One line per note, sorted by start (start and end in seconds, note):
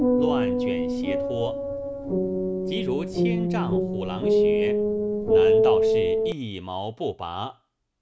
0.00 1.03 B3
1.03 2.08 C#4
2.09 3.14 F#3
3.16 3.68 F3
3.70 4.21 F#3
4.21 5.26 G#3
5.27 6.32 A3